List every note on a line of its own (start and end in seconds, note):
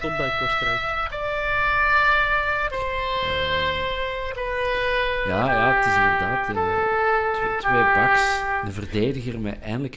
0.00 1.09 E5
1.11 2.71 D5
2.71 4.34 C5
4.36 5.45 B4
5.45 6.54 G4
6.54 7.63 A4
7.63 8.72 G4